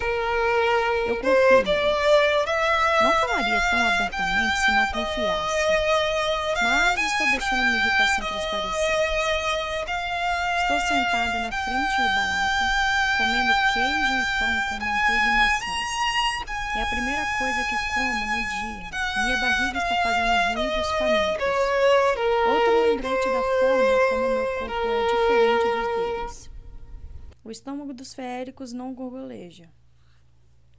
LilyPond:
\new Staff \with { instrumentName = "violin" } { \time 4/4 \tempo 4 = 73 ais'4. c''8 d''4 e''4 | f''4 g''4 dis''2 | f''8 gis''8 g''4 dis''2 | f''2 g''2~ |
g''2 gis''4 ais''4 | gis''2. fis''4 | f''4 dis''4 cis''4 ais'4 | c''2 ais'2 | }